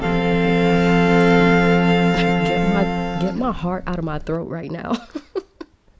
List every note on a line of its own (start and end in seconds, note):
0.00 3.35 F3
0.00 3.34 C4
0.00 3.33 A4
0.00 3.34 F5